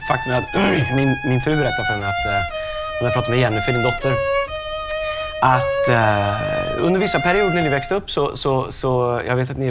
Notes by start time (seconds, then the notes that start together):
0.00 A5
0.47 G#5
1.51 F#5
2.00 F5
2.50 D#5
3.50 F5
4.00 C#5
4.47 D#5
5.51 C#5
5.99 D#5
6.99 F5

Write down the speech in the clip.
Faktum är att min, min fru berättade för mig att eh, hon har pratat med Jennifer, din dotter, att eh, under vissa perioder när ni växte upp så, så, så, jag vet att ni är